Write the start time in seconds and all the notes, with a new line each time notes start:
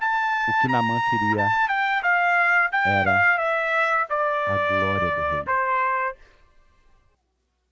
0.00 A5
0.68 A#5
1.37 A5
1.68 G5
2.02 F5
2.72 G5
3.06 F5
3.38 E5
4.09 D5
5.47 C5